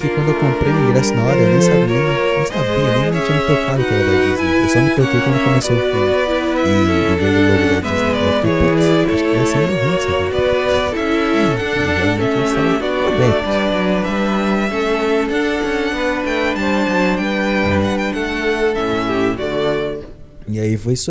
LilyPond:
<<
  \new Staff \with { instrumentName = "violin" } { \time 4/4 \tempo 4 = 96 ais'2 c''4 cis''4 | dis''4 e''4 fis''4 gis''4 | fis''8 e''8 d''4. e''4 fis''8~ | fis''8 e''8 d''8 cis''8 d''8 cis''4.~ |
cis''8 d''4 e''4 fis''4 e''8~ | e''8 d''2 e''4.~ | e''8 fis''4. g''8 a''4 g''8~ | g''8 fis''16 g''16 fis''4 e''4 d''4 | }
  \new Staff \with { instrumentName = "violin" } { \time 4/4 f'4 g'8 ais'4 a'8 ais'4 | c''4 cis''4 b'2 | cis''4 b'2 a'4~ | a'8 b'4 gis'4 a'4 cis''8~ |
cis''8 b'4 a'2~ a'8 | g'8 fis'4 b'2 a'8~ | a'4. b'4 c''4 b'8~ | b'4 a'4. g'8 fis'4 | }
  \new Staff \with { instrumentName = "viola" } { \time 4/4 d'2 f'2 | gis'2 fis'4 e'4 | cis'4 fis'4 e'4. d'8 | cis'8 b4 e'2 fis'8~ |
fis'4. e'4 d'4 cis'8~ | cis'8 d'2. cis'8~ | cis'8 d'2.~ d'8~ | d'2 cis'4 a4 | }
  \new Staff \with { instrumentName = "cello" } { \time 4/4 ais8 a8 g4 f4 ais4 | gis4 cis'4 dis'4 e'4 | ais4 b2 cis'8 d'8~ | d'8 gis4 e4 a4 ais8~ |
ais8 b4 cis'4 d'4 a8~ | a8 b8 a8 g8 fis8 g4 a8~ | a8 d'8 cis'8 b8 a8 g8 fis8 g8~ | g4 a4 a,4 d4 | }
>>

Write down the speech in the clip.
que quando eu comprei o ingresso na hora, eu nem, sabe, nem, nem sabia, nem me tinha me tocado que era da Disney. Eu só me toquei quando começou o filme e, e veio o logo da Disney. Aí eu fiquei, putz, acho que vai ser meio ruim isso aqui. e realmente eu estava correto. E aí foi isso